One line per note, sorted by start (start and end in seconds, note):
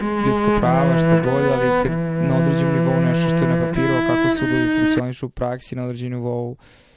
0.00 0.62 G#3
0.62 1.24 E3
1.24 1.86 B3
1.87 3.74 E3
3.75 4.36 E4
4.36 4.99 D#4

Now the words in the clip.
ljudska prava, šta god, ali kad na određenom nivou nešto što je na papiru, a kako sudovi funkcionišu u praksi na određenom nivou,